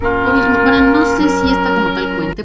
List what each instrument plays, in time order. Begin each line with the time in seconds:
0.00 bassoon A#3, clarinet C#4, oboe F4, flute A#4
1.17 bassoon F#3, oboe A#4